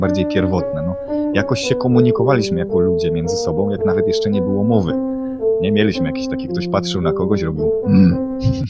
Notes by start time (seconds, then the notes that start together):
0.01 D4
0.57 C#4
1.08 D4
1.37 C#4
1.63 B3
1.91 A3
2.16 G3
2.69 A3
3.24 A#3
3.78 A3
4.31 B3
4.87 C4
5.39 A3
5.94 C4
6.48 F3
7.01 G3
7.57 A3
7.82 B3
8.10 C4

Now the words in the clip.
bardziej pierwotne. No, jakoś się komunikowaliśmy jako ludzie między sobą, jak nawet jeszcze nie było mowy. Nie mieliśmy jakiś taki, ktoś patrzył na kogoś, robił mm.